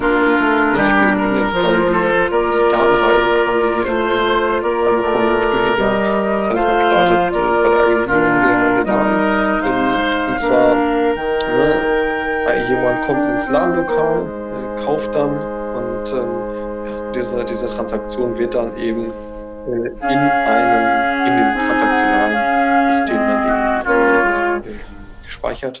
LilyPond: <<
  \new Staff \with { instrumentName = "flute" } { \time 4/4 \tempo 4 = 78 ais'2 c''4 d''4~ | d''4 c''4 d''4. dis''8~ | dis''8 f''4 d''4 ais'4 dis''8~ | dis''8 f''2 g''4.~ |
g''2~ g''8 gis''4.~ | gis''1~ | gis''2 f''4. fis''8 | gis''8 fis''8 f''4 dis''4 cis''4 | }
  \new Staff \with { instrumentName = "oboe" } { \time 4/4 f'4 g'8 ais'4 a'8 ais'4~ | ais'4 c''4 ais'2~ | ais'8 c''4 ais'4 f'4 ais'8~ | ais'8 c''4 ais'2~ ais'8~ |
ais'4. c''2~ c''8~ | c''1~ | c''2 gis'2~ | gis'2~ gis'8 fis'8 f'4 | }
  \new Staff \with { instrumentName = "clarinet" } { \time 4/4 d'2 f'2~ | f'2.~ f'8 g'8~ | g'8 f'2 d'4 dis'8~ | dis'4. d'4 dis'4.~ |
dis'1~ | dis'1~ | dis'2 cis'2 | dis'4 cis'4 c'4 cis'8 f'8 | }
  \new Staff \with { instrumentName = "bassoon" } { \time 4/4 ais8 a8 g4 f4 ais4~ | ais4 a4 ais8 a4 g8~ | g8 a8 f8 ais4 ais,4 g8~ | g8 gis4 ais4 dis4.~ |
dis8 dis'8 d'8 c'8 ais8 gis4.~ | gis1~ | gis2 cis'2 | c'4 cis'4 gis4 ais8 gis8 | }
>>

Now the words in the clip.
ähm, ne, ich bin, bin jetzt gerade die, die Datenreise quasi äh, einmal chronologisch durchgegangen. Das heißt, man startet äh, bei der Aggregierung der, der Daten. Ähm, und zwar ne, jemand kommt ins Ladenlokal, äh, kauft dann und ähm, ja, diese, diese Transaktion wird dann eben äh, in einem, in dem transaktionalen System dann irgendwie äh, ähm, gespeichert.